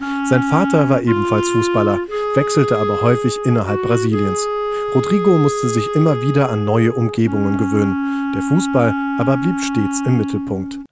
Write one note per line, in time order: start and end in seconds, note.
0.00 1.03 C#4
1.04 2.07 F4
2.07 3.63 G#4
3.63 4.09 F#4
4.09 7.19 G#4
7.24 10.86 C#4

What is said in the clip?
Sein Vater war ebenfalls Fußballer, wechselte aber häufig innerhalb Brasiliens. Rodrigo musste sich immer wieder an neue Umgebungen gewöhnen. Der Fußball aber blieb stets im Mittelpunkt.